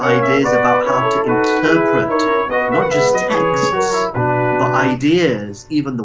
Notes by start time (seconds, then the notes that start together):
0.00 A#3 C#4 C#5 F#5
0.21 E5
0.42 B3 F#4 B4 D5
0.85 C#4 E4 C#5
1.02 A4
1.23 D#4 F#4 B4
1.64 E4 G#4
2.06 D#4 A#4 C#5
2.25 C#4
2.47 B3 F#4 B4 D#5
2.71 A#3 E5
2.81 F#5
2.90 G#3 B3 E5
3.12 F#3 D#5
3.29 E3 G#4 C#5
3.51 C#3
3.71 F#3 F#4 A#4
3.92 E4
4.14 B2 D4 F#4 B4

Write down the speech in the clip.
ideas about how to interpret not just texts, but ideas, even the